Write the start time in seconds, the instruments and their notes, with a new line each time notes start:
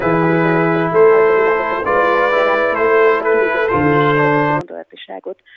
0.00 tuba E3, trombone E4, horn G#4, trumpet B4
0.91 tuba A3, horn A4, trumpet C5
1.84 tuba G#3, trombone F4, horn B4, trumpet D5
2.31 trombone E4
2.75 tuba A3, horn A4, trumpet C5
3.23 trumpet B4
3.67 trombone F4, trumpet C5
3.73 tuba D3
4.16 trombone D4